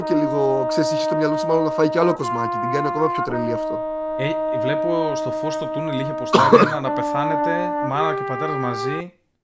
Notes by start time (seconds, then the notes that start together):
0.00 D#4
2.19 F4
3.30 D#4
6.83 D4
7.93 G4